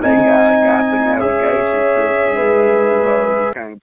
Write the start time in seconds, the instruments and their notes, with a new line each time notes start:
0.00 tuba C4, trombone D#4, horn D#5, trumpet G#5
1.19 tuba C#4, trombone G#4, horn C#5, trumpet E5
2.36 tuba G#3, horn B4